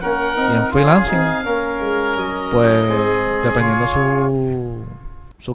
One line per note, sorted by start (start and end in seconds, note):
0.00 0.36 A#3
0.00 0.36 C#4
0.00 0.73 A#4
0.00 0.71 F#5
0.36 0.72 C4
0.36 0.71 D#4
0.71 1.09 C#4
0.71 1.06 F4
0.71 1.44 G#4
0.71 2.17 F5
1.08 1.45 C4
1.08 1.43 D#4
1.43 1.79 A#3
1.43 2.86 C#4
1.43 2.87 A#4
1.79 2.15 G#3
2.15 2.87 F#3
2.15 3.59 D#5
2.87 3.58 G#3
2.87 3.59 C4
2.87 4.31 G#4
3.58 4.30 C#3
3.58 4.32 F4
3.58 4.30 C#5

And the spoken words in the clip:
Y en freelancing, pues dependiendo su, su